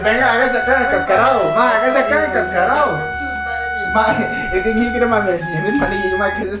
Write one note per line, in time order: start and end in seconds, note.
0.00 1.07 F#5
1.07 2.14 E5
2.15 5.36 F#5
5.40 6.43 G#5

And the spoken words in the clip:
venga, hágase acá encascarado. Mae, hágase acá encascarado. Sus madres. Mae, ese nigre, mae, me enseñó mi hermanillo, mae, que es